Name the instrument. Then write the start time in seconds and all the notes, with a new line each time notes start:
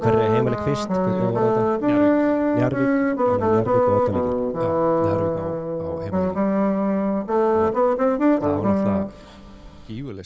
bassoon
0.00 A3
0.44 G#3
0.88 F#3
1.33 A3
1.80 D4
2.71 C#4
3.15 B3
3.39 A3
3.65 B3
4.10 B2
4.53 E3
6.11 F#3
6.34 G3
7.26 A3
7.73 B3
7.97 C4
8.18 D4
8.40 D3
8.61 G3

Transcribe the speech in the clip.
hverjir er heimaleik fyrst, hvernig voru þetta? Njarvík Njarvík, þannig að Njarvík og óttaleikin Já, Njarvík á, á heimaleikin og það var náttúrulega gífuleg